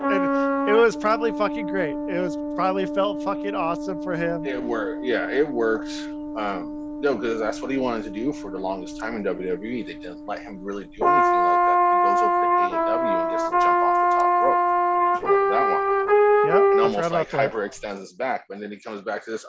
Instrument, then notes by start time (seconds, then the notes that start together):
trombone
0.00 C#4
0.85 D4
11.02 F4
12.71 E4
13.52 F4
15.25 G4
16.08 G#4
16.50 G4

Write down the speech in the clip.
And it was probably fucking great. It was probably felt fucking awesome for him. It worked. Yeah, it worked. Um, no, because that's what he wanted to do for the longest time in WWE. They didn't let him really do anything like that. He goes over to AEW and gets to jump off the top rope. If you remember that one, Yeah. and almost like hyper extends his back, but then he comes back to this.